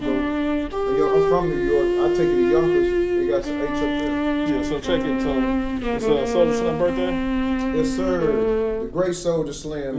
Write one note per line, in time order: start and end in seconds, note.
0.00 0.68 D4
0.71 1.39 G4
1.39 3.43 F4
3.44 4.80 D4
4.83 5.82 C4
5.82 5.99 A#3
6.01 6.16 A3
6.16 6.84 A#3
6.86 8.19 C4
8.19 8.87 A3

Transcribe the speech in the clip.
go. You I'm from New York. I take you to Yonkers. They got some H up there. yeah. So check it. So it's uh, Soulja Slim birthday. Yes, sir. The great Soulja Slim.